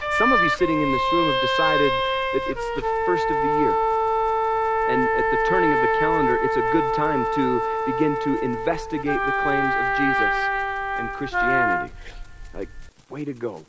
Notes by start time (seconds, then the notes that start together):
0.00 D5
0.59 C5
2.55 A#4
2.81 A4
9.05 G4
11.31 F4